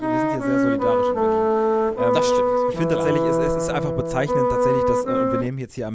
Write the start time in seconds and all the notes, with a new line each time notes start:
0.00 D#4
0.38 C#4
0.78 B3
1.14 A3
1.96 B3
2.73 E3
4.25 B3
5.04 C4